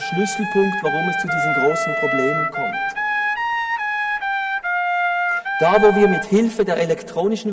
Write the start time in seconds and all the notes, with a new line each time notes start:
0.00 G5
0.41 G#5
0.84 G5
1.27 F5
1.68 E5
2.53 F5
2.72 G5
2.95 G#5
3.36 A#5
3.78 G#5
4.20 G5
4.62 F5
5.44 G5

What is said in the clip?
Schlüsselpunkt, warum es zu diesen großen Problemen kommt. Da, wo wir mit Hilfe der elektronischen